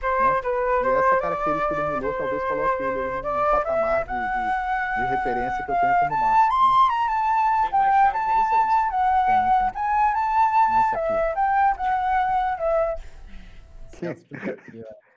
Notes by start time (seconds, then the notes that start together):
0.01 C5
0.42 B4
0.83 C5
1.20 D5
2.02 C5
3.23 D5
3.64 E5
4.07 F#5
5.68 F5
6.09 A5
6.50 C6
6.89 A#5
7.08 A5
7.71 G5
8.12 A5
8.89 F#5
9.74 G#5
10.14 A5
10.94 E5
11.35 G5
11.76 F#5
12.58 E5